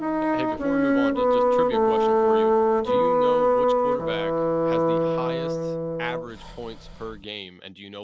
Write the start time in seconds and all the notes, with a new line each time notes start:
0.00 D#4
0.58 C#4
1.14 B3
1.70 A3
2.84 B3
3.98 E3